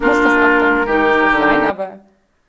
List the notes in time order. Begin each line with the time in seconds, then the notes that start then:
0.00 A#3 D4 F4 A#4
0.86 D#3 D#4 G4
1.31 D3